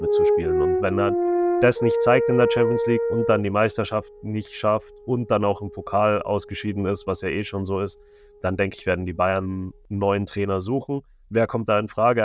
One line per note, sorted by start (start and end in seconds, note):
0.00 0.42 G#4
0.42 0.85 F#4
0.86 1.72 F4
1.75 3.46 A#4
3.46 9.85 G#4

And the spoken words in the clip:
mitzuspielen. Und wenn er das nicht zeigt in der Champions League und dann die Meisterschaft nicht schafft und dann auch im Pokal ausgeschieden ist, was ja eh schon so ist, dann denke ich, werden die Bayern einen neuen Trainer suchen wer kommt da in Frage?